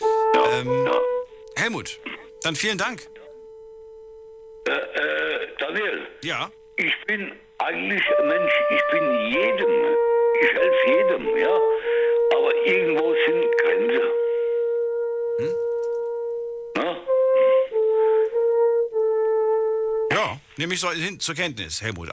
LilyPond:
\new Staff \with { instrumentName = "horn" } { \time 4/4 \tempo 4 = 95 a'4 b'4 a'2~ | a'1~ | a'1~ | a'8. d''2 c''8 ais'8.~ |
ais'8. c''4 a'4 ais'4~ ais'16~ | ais'1~ | ais'2. c''4 | a'4 ais'4 a'2 | }